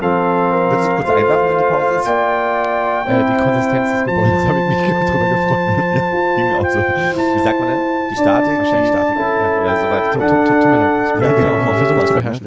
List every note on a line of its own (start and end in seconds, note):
0.00 1.02 F3
0.00 1.02 C4
0.00 0.51 A4
0.00 2.04 F5
0.51 1.02 A#4
1.02 2.04 A3
1.02 3.06 F4
1.02 2.06 C5
2.04 3.06 A#3
2.04 3.05 D5
2.04 4.07 G5
3.05 4.08 C4
3.05 4.08 E4
3.05 8.14 C5
4.07 6.11 F3
4.07 9.15 F4
4.07 6.61 A5
6.12 7.12 F4
6.62 7.13 G5
7.12 8.14 E4
7.12 9.66 A5
8.16 9.16 D4
8.16 9.16 D5
9.15 10.17 C#4
9.15 10.16 E4
9.15 11.70 A4
9.66 10.17 G5
10.19 11.21 D4
10.19 11.18 D4
10.19 11.20 F#5
11.18 12.20 A3
11.18 12.20 C#4
11.18 12.20 E5
11.72 12.20 G4